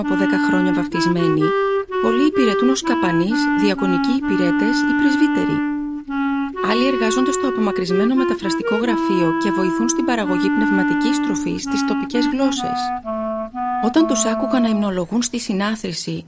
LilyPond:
\new Staff \with { instrumentName = "clarinet" } { \time 4/4 \tempo 4 = 129 d'2 e'8 fis'8 g'4 | fis'4 g'4 e'4 d'4 | cis'4 d'2.~ | d'4 cis'4 fis'2~ |
fis'4 g'8 f'8 e'8 ais'8 e'4~ | e'2 d'2~ | d'4 cis'4 d'8 cis'8 b4 | a4 b4 a2 | }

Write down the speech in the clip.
από 10 χρόνια βαφτισμένοι, πολλοί υπηρετούν ως καπανείς, διακονικοί υπηρέτες ή πρεσβύτεροι. Άλλοι εργάζονται στο απομακρυσμένο μεταφραστικό γραφείο και βοηθούν στην παραγωγή πνευματικής τροφής στις τοπικές γλώσσες. Όταν τους άκουγα να υμνολογούν στη συνάθρηση,